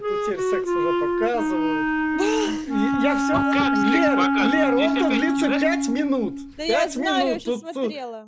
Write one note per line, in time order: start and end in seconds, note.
0.00 0.33 G#4
0.34 0.63 F#4
0.63 1.30 F4
1.34 2.65 D#4
2.65 6.48 C#4